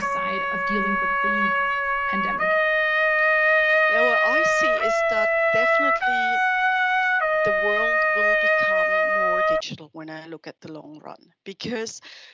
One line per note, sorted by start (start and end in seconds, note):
0.00 2.38 C#5
2.38 4.78 D#5
4.79 5.99 E5
6.01 7.20 F#5
7.20 9.60 D#5